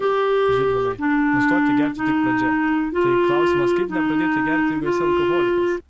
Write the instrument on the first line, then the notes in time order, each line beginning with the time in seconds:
clarinet
0.00 G4
0.98 D4
1.95 D#4
2.92 F4
3.88 D#4
4.82 F4